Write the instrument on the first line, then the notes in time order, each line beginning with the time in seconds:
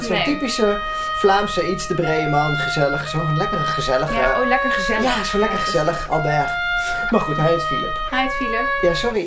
oboe
0.00 D#5
2.01 F5
3.04 D#5
4.06 C#5
5.06 D#5
6.11 F5
7.12 D#5
8.11 C#5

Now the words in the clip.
is zo'n Nee. typische Vlaamse, iets te brede man. Gezellig. Zo'n lekkere gezellige... Ja, oh, lekker gezellig. Ja, zo lekker Ja, gezellig. Albert. Maar goed, hij heet Philip. Hij het Philip. Ja, sorry.